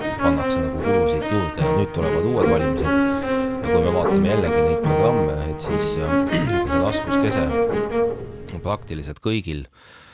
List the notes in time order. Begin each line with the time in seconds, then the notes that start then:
0.00 D#4
0.19 C#4
0.38 C4
0.83 A#3
1.21 D#4
1.59 D#3
2.00 G#3
2.44 A#3
2.58 C4
2.84 C#4
3.22 C4
3.64 A#3
3.84 G#3
4.08 G3
4.24 G#3
4.45 A#3
4.84 D#3
5.69 G#3
6.06 C#4
6.28 D#4
6.46 F4
6.67 C#4
6.90 D#4
7.07 C#4
7.30 C4
7.49 A#3
7.72 G#3
7.90 A#3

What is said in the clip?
pannakse nagu kulusid juurde ja nüüd tulevad uued valimised ja kui me vaatame jällegi neid programme, et siis ka see raskuskese praktiliselt kõigil äh,